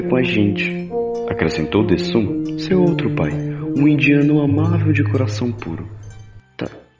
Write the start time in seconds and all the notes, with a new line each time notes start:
0.00 F3
0.90 A#3
1.76 F3
2.25 D#3
2.71 D3
3.58 D#3
4.47 G#2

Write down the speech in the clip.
com a gente, acrescentou Dessum, seu outro pai, um indiano amável de coração puro. Tá,